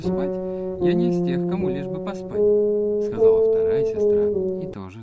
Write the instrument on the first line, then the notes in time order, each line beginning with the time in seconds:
tuba
0.03 F#3
0.79 F3
1.60 F#3
2.32 G#3
3.16 A3
3.94 G#3
4.32 F#3